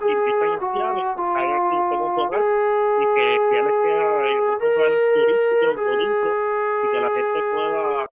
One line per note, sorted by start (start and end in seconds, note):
0.00 0.58 G#4
0.60 1.17 F#4
1.17 2.31 F4
2.31 4.59 G#4
4.59 5.75 A#4
5.76 8.06 G#4